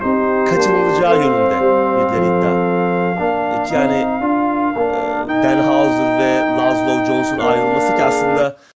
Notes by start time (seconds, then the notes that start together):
0.00 C4 D#4 G4 C5
0.53 A#3 D4
1.04 A3 C4 C5 F5
1.59 G3
2.14 F3 A4
3.18 A#3 D4 A#4
3.69 C4 D#4
4.20 D4 F4
4.76 A#3 D4
5.25 D#4 G5
7.38 A#3 D4 F5
7.91 G#4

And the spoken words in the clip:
kaçınılacağı yönünde bir diğer iddia. E, ki yani e, Dan Houser ve Laszlo Jones'un ayrılması ki aslında